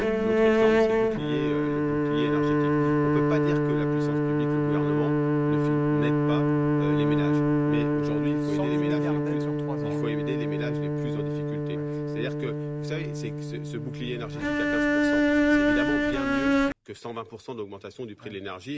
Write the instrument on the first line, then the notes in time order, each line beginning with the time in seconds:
cello
0.00 A3
1.16 D3
14.41 D4
16.14 C#4